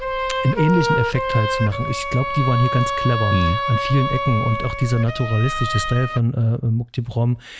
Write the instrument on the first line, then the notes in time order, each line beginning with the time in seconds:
oboe
0.00 C5
0.56 A#4
1.13 C5
1.70 C#5
5.07 D#5